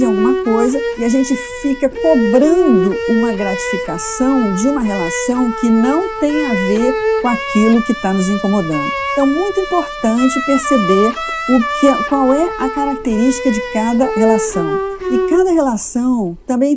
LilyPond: \new Staff \with { instrumentName = "viola" } { \time 4/4 \tempo 4 = 124 fis'4 gis'8 ais'8 b'2 | ais'4 fis'4 ais'4 b'4 | a'2 b'4 a'4~ | a'4 b'4 a'4 cis''4 |
d''2 cis''4 d''4~ | d''4 e''4 d''4 e''4 | d''4 a'2 b'4~ | b'4 a'4 g'4 fis'4 | }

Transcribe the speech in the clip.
em alguma coisa e a gente fica cobrando uma gratificação de uma relação que não tem a ver com aquilo que está nos incomodando. Então, muito importante perceber o que, qual é a característica de cada relação. E cada relação também